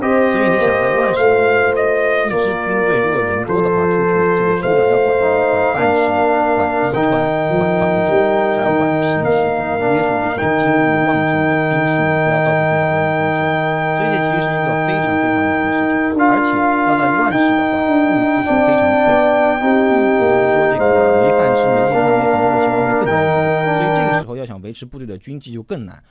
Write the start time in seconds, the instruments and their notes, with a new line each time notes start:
0.00 tuba C4, trombone G4, horn C5, trumpet D#5
0.58 tuba A#3
1.16 tuba A3, trombone F4, trumpet F5
1.75 trumpet D#5
2.29 tuba A#3, horn A#4, trumpet D5
3.45 tuba F3, horn A4, trumpet C5
4.61 tuba A3, horn C5, trumpet F5
5.20 trombone D#4
5.75 tuba A#3, trombone D4, horn A#4
6.93 tuba D#3, trombone D#4, trumpet G5
7.49 tuba F3
8.09 tuba G3
8.65 tuba D#3
9.24 tuba A#3, trumpet F5
9.79 trombone D4
10.37 tuba D#3, trombone D#4, trumpet G5
15.03 tuba D#4
16.13 tuba D4, trombone F4, trumpet F5
17.30 tuba D#4, trombone D#4, trumpet G5
17.86 tuba D4
18.44 tuba C4, trombone D4, horn D5
19.05 tuba B3
19.59 tuba C4, trombone D#4, horn G4
20.19 tuba A#3
20.78 tuba G#3, horn C5, trumpet F5
21.92 tuba A#3, trombone D4, horn A#4
23.06 tuba D#3, trombone D#4, trumpet G5
23.65 trombone D4